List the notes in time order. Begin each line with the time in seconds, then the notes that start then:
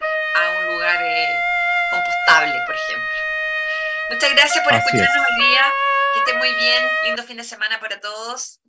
0.01 D#5
0.90 F5
2.67 D#5
4.49 F5
5.38 C#5
6.26 D#5